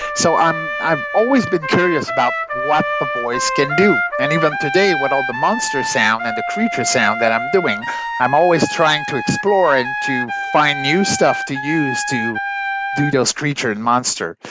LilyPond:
\new Staff \with { instrumentName = "trumpet" } { \time 4/4 \tempo 4 = 146 d''1 | c''4 e''4 d''2 | c''4 f''4 d''4 g''4~ | g''4 a''2 f''4~ |
f''2. ais''4 | gis''2. ais''4 | gis''4 g''2. | gis''2 g''2 | }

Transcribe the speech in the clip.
So I'm I've always been curious about what the voice can do. And even today with all the monster sound and the creature sound that I'm doing, I'm always trying to explore and to find new stuff to use to do those creature and monster.